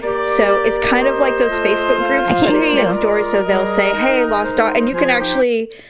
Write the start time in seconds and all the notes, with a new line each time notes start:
0.00 A#3 G4 D5
0.99 C5 D#5
1.48 A3 F4
1.99 F5
2.24 F3
2.46 A#3 D5
2.94 G#3 A#4
3.43 G3 G#4 D#5
3.92 D#3 D#4
4.42 G#3 C5
4.90 F3 F4 G#4
5.16 D#4 G4